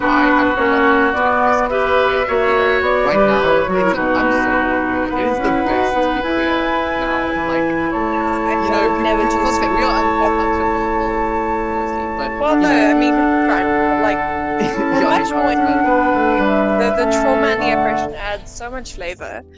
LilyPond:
<<
  \new Staff \with { instrumentName = "flute" } { \time 4/4 \tempo 4 = 106 b'4 cis''4 d''4 e''4~ | e''4 d''4 cis''4 b'4~ | b'4 fis''2 gis''4~ | gis''2 a''2~ |
a''1~ | a''2 fis''2~ | fis''2 a''4 fis''4~ | fis''4 e''2 fis''4 | }
  \new Staff \with { instrumentName = "oboe" } { \time 4/4 fis'2. b'4 | cis''4. b'4 ais'8 fis'4~ | fis'4 b'2.~ | b'2 cis''2~ |
cis''1~ | cis''2 a'2~ | a'1 | b'2 a'2 | }
  \new Staff \with { instrumentName = "clarinet" } { \time 4/4 d'4 cis'4 b4 g'4 | fis'4. g'4 fis'16 e'16 dis'4~ | dis'4. e'8 fis'8 dis'8 e'4~ | e'1~ |
e'1~ | e'2 d'2~ | d'2 e'4 d'4~ | d'2 cis'4 a4 | }
  \new Staff \with { instrumentName = "bassoon" } { \time 4/4 b4 ais4 b2 | ais4 b8 g8 e8 fis8 b,4~ | b,4 b8 cis'8 dis'8 b8 e'4~ | e'4 e4 a2~ |
a1~ | a2 d'2 | d2 cis'4 d'8 cis'8 | b8 a8 g4 a4 d4 | }
>>